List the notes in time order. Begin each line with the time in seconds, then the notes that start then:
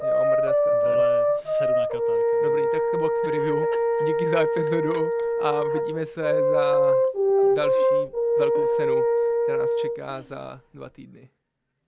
0.00 D#5
0.46 D5
1.45 D#5
1.90 A#4
6.21 C5
7.14 G4
7.59 C5
8.13 A#4